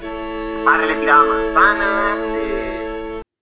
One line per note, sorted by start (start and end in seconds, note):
0.00 3.21 A3
0.00 3.22 E4
0.00 3.22 A4
0.00 3.22 C#5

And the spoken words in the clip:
el padre le tiraba manzanas, eh,